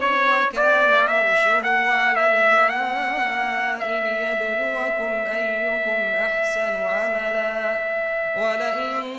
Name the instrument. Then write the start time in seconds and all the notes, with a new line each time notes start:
trumpet
0.00 C#5
0.56 D5
1.07 E5
1.63 F#5
2.15 E5
2.68 F#5
3.79 E5